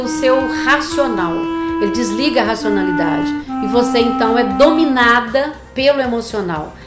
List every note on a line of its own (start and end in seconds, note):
0.00 0.86 D#4
0.86 2.58 E4
2.58 3.44 D4
3.44 5.14 C4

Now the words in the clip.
o seu racional. Ele desliga a racionalidade. E você então é dominada pelo emocional.